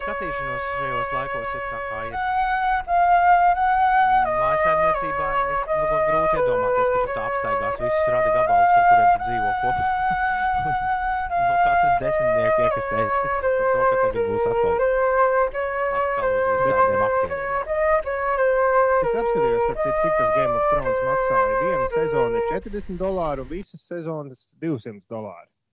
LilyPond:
\new Staff \with { instrumentName = "flute" } { \time 4/4 \tempo 4 = 85 cis''2. fis''4 | f''4 fis''4 dis''4 cis''4 | dis''4 b'4 cis''4 dis''4 | f''4 fis''2. |
f''4 dis''4 cis''4 c''4 | ais'4 c''4 cis''4 c''4~ | c''8 cis''8 dis''8 cis''8 c''4 ais'4 | dis''4 d''8 c''4. ais'4 | }